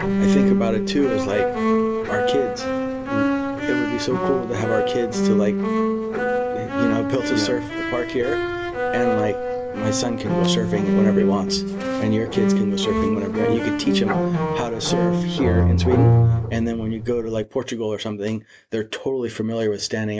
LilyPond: \new Staff \with { instrumentName = "double bass" } { \time 4/4 \tempo 4 = 117 g2 c'8 b8 a4 | b4 c'4 cis'4 d'4 | fis4 b4 g4 a4 | b4 cis'4 d'4 e'4 |
f'4 b2 c'4 | f4 g2 c'4 | g4 a4 ais8 d'8 g8 f8 | dis4 f4 f,4 ais,4 | }